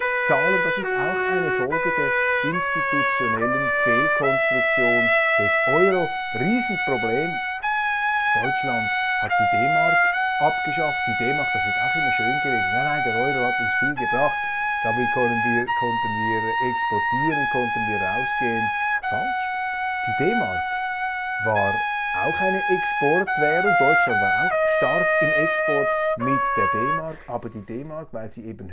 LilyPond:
\new Staff \with { instrumentName = "trumpet" } { \time 4/4 \tempo 4 = 71 b'4 fis'4 b'4 cis''4 | d''4 e''2 fis''4~ | fis''4 gis''4 fis''4 f''4 | fis''1~ |
fis''8 gis''2 ais''4.~ | ais''8 gis''2 fis''4.~ | fis''4. gis''2 fis''8 | f''8 fis''8 dis''2 cis''4 | }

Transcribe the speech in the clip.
Zahlen. Das ist auch eine Folge der institutionellen Fehlkonstruktion des Euro. Riesenproblem. Deutschland hat die D-Mark abgeschafft. Die D-Mark, das wird auch immer schön geredet. Nein, nein, der Euro hat uns viel gebracht. Damit konnten wir, konnten wir exportieren, konnten wir rausgehen. Falsch. Die D-Mark war auch eine Exportwährung. Deutschland war auch stark im Export mit der D-Mark, aber die D-Mark, weil sie eben